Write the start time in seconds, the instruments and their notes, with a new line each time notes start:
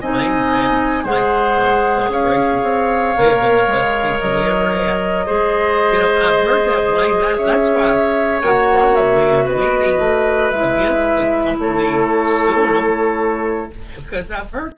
0.00 bassoon C4, clarinet D#4, oboe D#5, flute G#5
1.03 bassoon G#3, clarinet G#4, oboe C5, flute F#5
2.08 bassoon C#4, oboe C#5, flute F5
2.62 bassoon C4
3.16 bassoon A#3, clarinet A#4
3.66 bassoon G#3
4.19 bassoon F#3, flute D#5
5.26 bassoon G#3, clarinet G#4, oboe C5
7.36 bassoon C#4, oboe C#5, flute E5
8.42 bassoon A#3, clarinet F#4, flute F#5
8.95 flute E5
9.45 bassoon B3, oboe B4, flute D#5
9.98 bassoon A3
10.50 bassoon G#3, clarinet E4, flute E5
11.58 bassoon A3, oboe A4, flute C#5